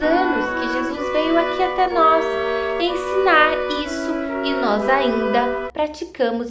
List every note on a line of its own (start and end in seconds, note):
0.00 0.94 B2
0.00 0.47 D4
0.00 0.93 F#4
0.00 0.46 B4
0.46 0.97 E4
0.46 0.93 C#5
0.93 1.89 B3
0.93 1.92 F#4
0.93 1.88 B4
0.93 1.89 D5
1.89 2.84 A#3
1.89 2.85 G4
1.89 2.84 C#5
1.89 2.87 E5
2.84 3.81 B3
2.84 3.80 F#4
2.84 4.27 B4
2.84 3.83 D5
3.83 4.74 C#4
3.83 4.29 E4
3.83 5.70 E5
4.28 4.76 F#4
4.28 4.76 A#4
4.74 5.69 B3
4.74 5.70 G4
4.80 5.70 B4